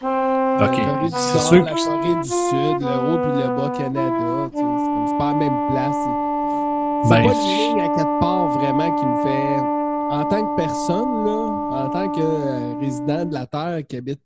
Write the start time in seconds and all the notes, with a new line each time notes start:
0.01 C4
1.10 B3
1.68 E4
2.25 F4
2.80 B3
3.92 E4
4.49 D4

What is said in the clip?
La Corée du Nord, la Corée du Sud, le haut puis le bas Canada. tu sais, C'est comme c'est pas la même place. C'est c'est Ben, pas une ligne à quatre parts vraiment qui me fait. En tant que personne, là, en tant que euh, résident de la Terre qui habite